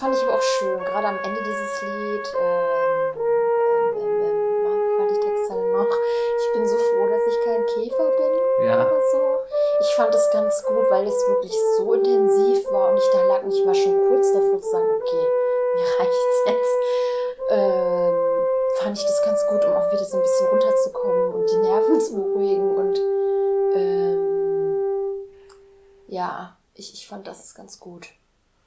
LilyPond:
\new Staff \with { instrumentName = "horn" } { \time 4/4 \tempo 4 = 76 c''4 cis''2 c''4 | ais'4 gis'2 ais'4~ | ais'2 c''2 | d''4. c''8 b'8 a'8 g'4 |
c''4 g'4. a'8 b'4~ | b'2 c''2 | d''4. c''4 b'8 a'4 | g'1 | }